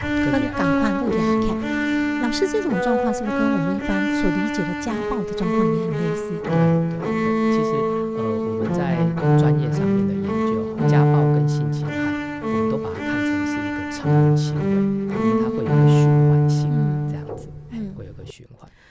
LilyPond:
\new Staff \with { instrumentName = "double bass" } { \time 4/4 \tempo 4 = 111 d'4 cis'4 a4 d'4~ | d'4 b4 cis'4 d'4~ | d'4 gis4 a4 gis4 | e4 a2. |
f8 e8 d4 g4 a4 | d2 d'4 a4 | d'2 d4 g4 | a4 d2. | }